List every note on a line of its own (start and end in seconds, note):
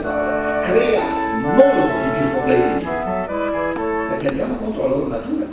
0.00 0.94 D3
0.00 0.93 A3
0.00 0.96 F#4
0.00 0.95 D5
0.94 1.41 C#3
0.94 1.42 E4
0.94 2.82 A4
0.94 1.42 A5
1.41 1.87 D3
1.41 1.88 D4
1.41 1.88 F#5
1.87 2.34 A2
1.87 2.37 C#4
1.87 2.33 E5
2.33 2.84 D3
2.33 2.79 F#5
2.40 2.57 D4
2.57 2.80 C#4
2.82 3.05 E3
2.82 3.28 B3
2.82 3.04 G#4
2.82 3.27 E5
3.04 3.28 F#3
3.04 3.27 A4
3.27 3.52 G#3
3.27 4.21 E4
3.27 3.51 B4
3.27 3.73 D5
3.52 3.76 E3
3.52 3.75 G#4
3.76 4.23 A3
3.76 4.22 A4
3.76 4.24 C#5